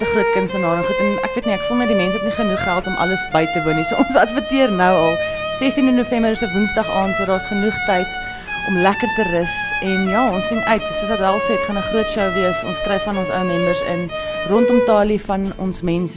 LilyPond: \new Staff \with { instrumentName = "violin" } { \time 4/4 \tempo 4 = 128 ais'4 c''2 d''4~ | d''4 dis''8 f''8 fis''4 f''4~ | f''4 dis''2.~ | dis''4. fis''4 dis''8 e''8 fis''8~ |
fis''2 gis''4 a''4 | gis''4 fis''8 e''8 dis''8 e''8 dis''4 | cis''4 dis''4 e''4 dis''4 | cis''2 dis''4 b'4 | }